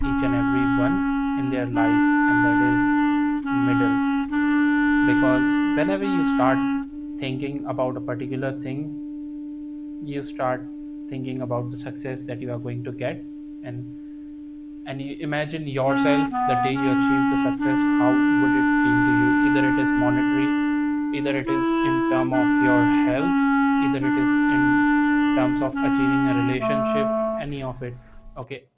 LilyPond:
\new Staff \with { instrumentName = "clarinet" } { \time 4/4 \tempo 4 = 70 cis'2 d'2 | cis'4 d'2 cis'4 | d'1~ | d'1~ |
d'2~ d'8 cis'8 b8 cis'8~ | cis'8 d'2.~ d'8~ | d'4 e'4 d'4 cis'4 | d'2 cis'4 a4 | }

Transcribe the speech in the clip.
each and every one in their life and that is middle. Because whenever you start thinking about a particular thing you start thinking about the success that you are going to get and and you imagine yourself the day you achieve the success how would it feel to you? Either it is monetary either it is in term of your health either it is in terms of achieving a relationship any of it okay?